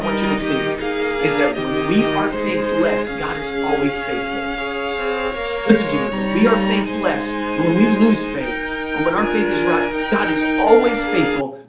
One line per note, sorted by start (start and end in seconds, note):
0.00 0.40 G3
0.00 1.17 D#4
0.00 0.39 A#4
0.00 0.76 D#5
0.40 0.78 D#3
0.40 0.78 G4
0.79 1.56 A#3
0.79 1.54 G#4
0.79 1.53 F5
1.19 1.53 D4
1.53 2.31 D#3
1.53 3.05 D#4
1.53 2.30 G4
1.53 2.29 D#5
2.31 3.07 G#3
2.31 4.57 G#4
2.31 3.05 C5
3.05 4.97 C#4
3.05 4.57 C#4
3.05 6.09 F5
4.57 5.33 G#4
4.57 6.85 C#5
4.97 5.34 C4
5.34 5.72 A#3
5.34 6.10 A#4
5.73 6.11 G#3
6.10 6.86 G3
6.10 9.13 D#4
6.10 6.84 A#5
6.84 8.38 G#3
6.84 8.38 C5
6.84 8.36 G#5
8.38 9.14 D#4
8.38 11.03 A#4
8.38 9.15 G5
9.13 9.90 D4
9.13 9.89 F4
9.13 9.93 G#5
9.90 10.66 D#4
9.90 10.64 D#4
9.90 10.66 G5
10.64 11.41 A#3
10.64 11.40 D4
10.64 11.41 F5
11.05 11.41 G#4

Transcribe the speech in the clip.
want you to see is that when we are faithless, God is always faithful. Listen to me, when we are faithless, or when we lose faith, or when our faith is rocked, God is always faithful